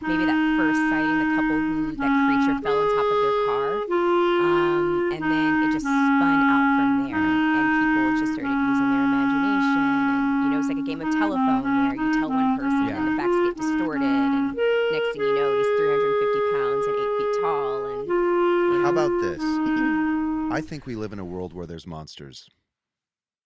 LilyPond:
\new Staff \with { instrumentName = "clarinet" } { \time 4/4 \tempo 4 = 93 dis'2. cis'4 | gis'2 f'2 | dis'4 cis'2 dis'4~ | dis'4 cis'2.~ |
cis'4 dis'8 c'8 cis'8 dis'8 c'8 cis'8 | dis'8 f'8 dis'8 cis'4 ais'4 gis'8~ | gis'1 | f'2 dis'2 | }